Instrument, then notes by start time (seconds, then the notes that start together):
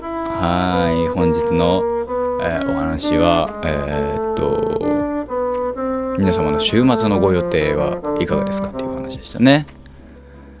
bassoon
0.00 E4
0.70 B3
1.17 A#3
2.06 B3
2.51 C#4
3.01 D4
3.44 G#3
3.89 A3
4.79 D4
5.28 B3
5.75 C4
6.20 A3
6.66 G#3
6.88 A3
7.10 G3
7.34 F3
7.59 E3
7.76 F3
8.02 D3
8.28 G3
8.71 C3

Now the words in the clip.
はい。本日のえー、お話はえー、っと皆様の週末のご予定はいかがですかっていう話でしたね。